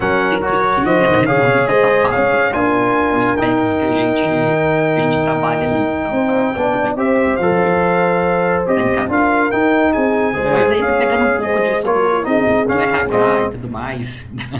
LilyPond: <<
  \new Staff \with { instrumentName = "trumpet" } { \time 4/4 \tempo 4 = 142 fis''4 cis''4 dis''4 f''4 | dis''4 f''4 gis''2 | g''1~ | g''1~ |
g''8 e''4 f''2~ f''8~ | f''8 dis''4 f''4 g''4 gis''8~ | gis''4. f''4. dis''4 | cis''4 dis''4 f''4 dis''4 | }
  \new Staff \with { instrumentName = "horn" } { \time 4/4 ais'2 c''4 cis''4 | c''4 cis''4 ais'2~ | ais'1~ | ais'2~ ais'8 c''4 d''8~ |
d''8 c''2.~ c''8~ | c''4. ais'2 gis'8~ | gis'8 c''4 cis''4. c''4 | ais'4 gis'2. | }
  \new Staff \with { instrumentName = "trombone" } { \time 4/4 cis'4 fis'2 gis'4~ | gis'2 f'2 | dis'1~ | dis'2.~ dis'8 d'8~ |
d'8 g'4 a'2~ a'8~ | a'8 g'4 f'4 dis'4.~ | dis'8 gis'2.~ gis'8 | f'4 dis'4 cis'4 c'4 | }
  \new Staff \with { instrumentName = "tuba" } { \time 4/4 fis2 f8 dis8 cis4 | gis4 cis'4 d'2 | dis'2 dis2~ | dis4. dis'4 c'4 b8~ |
b8 c'4 f2~ f8~ | f8 c'4 d'4 dis'4 c'8~ | c'8 gis4 cis'4. gis4 | ais4 c'4 cis'4 gis4 | }
>>